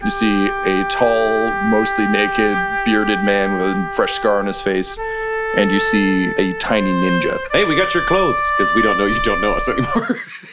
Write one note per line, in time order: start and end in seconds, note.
0.00 4.97 G4
4.97 6.63 A4
6.66 7.49 C5
7.49 9.98 D5